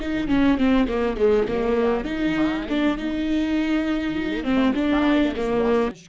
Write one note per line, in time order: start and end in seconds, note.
0.00 0.28 D#4
0.28 0.57 C#4
0.57 0.87 C4
0.87 1.16 A#3
1.16 1.46 G#3
1.47 2.04 A#3
2.04 2.64 D#4
2.69 2.97 D4
2.97 4.43 D#4
4.43 4.73 C4
4.74 5.34 D4
5.36 5.91 A#3